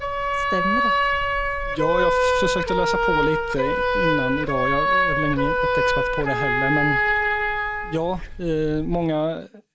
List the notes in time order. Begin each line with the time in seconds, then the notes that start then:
0.00 C#5
1.78 B4
2.66 A#4
3.57 B4
4.47 C#5
5.36 B4
6.24 G#4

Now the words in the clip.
Stämmer det? Ja, jag försökte läsa på lite innan idag. Jag är väl ingen jätteexpert på det heller, men Ja, eh, många